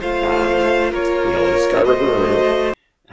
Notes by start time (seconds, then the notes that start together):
0.00 A3 F4 C5 F5
0.91 A#3 A#4 C#5
1.83 A3 F#4 C5 D#5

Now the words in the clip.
um, you know, Is it Sky River or what is it?